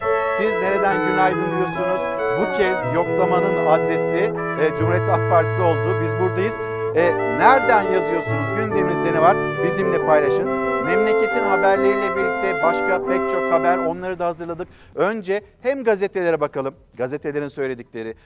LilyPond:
<<
  \new Staff \with { instrumentName = "trumpet" } { \time 4/4 \tempo 4 = 138 e''2 fis''4 gis''4~ | gis''4 fis''4. e''4.~ | e''2 d''8 cis''4.~ | cis''1 |
d''8 e''8 f''4 e''2 | d''1 | e''4 f''2 e''4 | f''2 e''2 | }
  \new Staff \with { instrumentName = "horn" } { \time 4/4 cis''4 b'2. | cis''2~ cis''8 b'16 a'16 gis'4~ | gis'2~ gis'8 a'4.~ | a'1 |
g'4 a'8 ais'8 g'8 ais'8 a'8 g'8 | fis'2 g'2~ | g'4 a'4 g'2 | a'4 g'2. | }
  \new Staff \with { instrumentName = "trombone" } { \time 4/4 a'4 e'4 a'4 gis'8 fis'8 | e'4. dis'16 cis'16 dis'4 b4~ | b2 e'2~ | e'1 |
d'2. cis'4 | a2 b8 c'8 d'8 b8 | c'2 d'4 c'4~ | c'4 d'4 c'2 | }
  \new Staff \with { instrumentName = "tuba" } { \time 4/4 a4. gis8 dis4 e4 | cis'8 b8 a8 fis8 b8 b,8 e4~ | e2. a,4~ | a,2. a4 |
ais4 a8 g8 a4 a,4 | d2 g8 a8 b8 g8 | c'8 b8 a4 b4 c'4 | a4 b4 c'2 | }
>>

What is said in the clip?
siz nereden günaydın diyorsunuz? Bu kez yoklamanın adresi e, Cumhuriyet Halk Partisi oldu. Biz buradayız. E, nereden yazıyorsunuz? Gündeminizde ne var? Bizimle paylaşın. Memleketin haberleriyle birlikte başka pek çok haber onları da hazırladık. Önce hem gazetelere bakalım, gazetelerin söyledikleri.